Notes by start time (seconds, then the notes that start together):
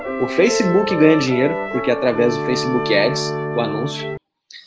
0.00 G4 C5 E5
0.06 C4
0.46 A3 A4
0.65 G3
0.87 F#3 D5
1.28 G3 D4 B4 E5
1.68 A3 C#4 A4
1.90 D5
2.10 D3 A3 F#4
3.96 G4 E5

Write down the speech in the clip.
O Facebook ganha dinheiro, porque é através do Facebook Ads, o anúncio.